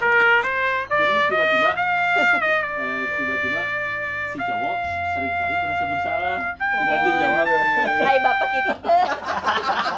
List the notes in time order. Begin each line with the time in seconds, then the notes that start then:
0.00 A#4
0.43 C5
0.90 D5
1.30 D#5
1.76 F5
2.41 D#5
2.62 D5
4.38 F5
6.59 G5
7.45 A5
7.86 G5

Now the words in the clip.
jadi tiba-tiba eh, tiba-tiba si cowok sering kali merasa bersalah dengan Oh. dijawab hai bapak gitu teh